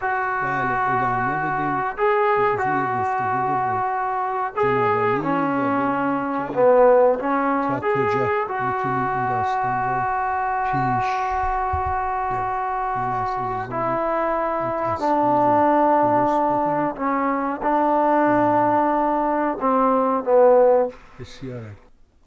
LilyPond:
\new Staff \with { instrumentName = "trombone" } { \time 4/4 \tempo 4 = 92 fis'2. gis'4 | fis'2. gis'4 | cis'2 b4 cis'4 | gis'4 fis'2.~ |
fis'1~ | fis'4 e'2 d'4~ | d'2 cis'4 d'4~ | d'2 c'4 b4 | }